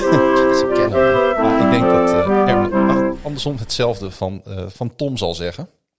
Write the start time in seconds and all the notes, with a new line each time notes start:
0.00 C3 E4 G4 C5
0.68 F4 D5
0.90 C4 G4 C5 E5
1.12 B3
1.36 A3 C4 E4
1.58 G3
1.78 F3 A4 D5
2.24 G3 B3 G4
2.48 F4
2.68 C3 G3 E4 C5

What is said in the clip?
ja, het is een kenner, man. maar ik denk dat Aaron a- andersom hetzelfde van, eh, van Tom zal zeggen.